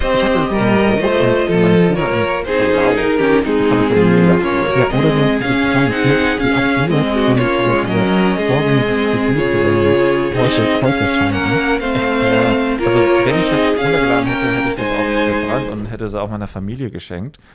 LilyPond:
<<
  \new Staff \with { instrumentName = "violin" } { \time 4/4 \tempo 4 = 122 dis''1 | cis''4 c''4 ais'4 gis'4~ | gis'4 cis''4 dis''4 f''4 | fis''4 f''4 dis''4 cis''4 |
dis''2. cis''4~ | cis''4 dis''4 f''4 fis''4 | f''2 cis''4 dis''4 | f''4 g''4 gis''2 | }
  \new Staff \with { instrumentName = "violin" } { \time 4/4 c''4 ais'4 c''4 a'4 | ais'4 gis'4. g'8 dis'4 | f'4. ais'8 gis'2~ | gis'2~ gis'8 fis'8 f'4 |
ais'4 gis'2.~ | gis'2. ais'4 | c''2 ais'4. gis'8~ | gis'4 ais'4 c''2 | }
  \new Staff \with { instrumentName = "viola" } { \time 4/4 g'2 f'2~ | f'4 dis'4. cis'8 c'4~ | c'4 cis'8 fis'8 c'4 cis'4 | dis'4 cis'4 c'4 cis'4~ |
cis'2 c'4 f'4~ | f'4 dis'4 cis'2 | c'2 f'4 dis'4 | cis'2 dis'2 | }
  \new Staff \with { instrumentName = "cello" } { \time 4/4 c'4 g4 a4 f4 | ais4 c'8 cis'8 dis'8 dis8 gis4 | f4 ais4 gis4 cis'4 | c'4 cis'4 gis4 ais8 gis8 |
fis4 gis2 cis4~ | cis4 c'4 cis'4 ais4 | a2 ais4 c'4 | cis'4 ais4 gis2 | }
>>